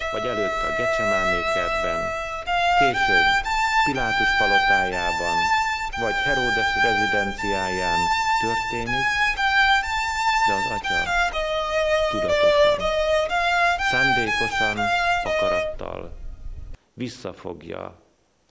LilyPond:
\new Staff \with { instrumentName = "violin" } { \time 4/4 \tempo 4 = 122 e''1~ | e''4 f''4 g''4 a''4 | g''2 a''2 | g''2. a''4~ |
a''2 gis''4 g''4 | a''2 g''8 f''8 dis''4~ | dis''4 d''4 dis''4 f''4 | g''4 gis''8 g''8 f''4 dis''4 | }